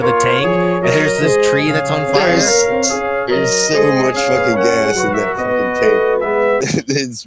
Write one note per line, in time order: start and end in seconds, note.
0.00 0.41 A#3
0.00 0.43 F4
0.00 0.18 A#4
0.00 0.82 C#5
0.22 0.38 C5
0.38 0.81 F3
0.38 0.82 G#4
0.38 1.21 C#5
0.81 1.23 F#3
0.81 1.24 A#4
0.81 1.65 D#5
1.24 1.65 G#3
1.24 2.45 G#4
1.24 1.65 C5
1.66 2.06 C#3
1.66 3.73 C#5
1.66 3.30 F5
2.06 2.27 C#4
2.28 2.47 C4
2.45 2.67 A#3
2.45 2.86 A#4
2.70 2.90 C4
2.89 3.32 C#4
2.89 3.29 G#4
3.29 3.72 F#3
3.29 3.70 A#4
3.29 4.13 D#5
3.72 4.14 G#3
3.72 4.54 G#4
3.72 4.11 C5
4.11 4.34 C#4
4.11 4.94 C#5
4.11 4.56 F5
4.35 4.55 B3
4.54 4.76 A#3
4.54 4.95 C#4
4.54 5.13 F#5
4.79 4.93 G#3
4.93 5.34 F#3
4.93 6.20 F#4
4.93 5.16 B4
5.13 5.37 A#4
5.13 5.34 E5
5.37 5.79 B3
5.37 6.61 B4
5.37 6.19 D#5
5.81 6.21 A3
6.20 6.61 G#3
6.20 6.61 B3
6.20 6.61 E5